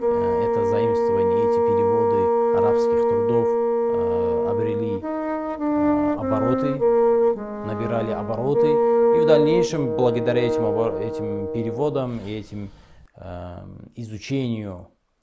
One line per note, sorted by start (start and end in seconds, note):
0.00 5.00 A#3
5.00 5.58 D#4
5.58 6.17 D4
6.19 6.78 C4
6.78 7.34 A#3
7.34 8.52 G#3
8.52 9.68 A#3
9.68 12.03 D#3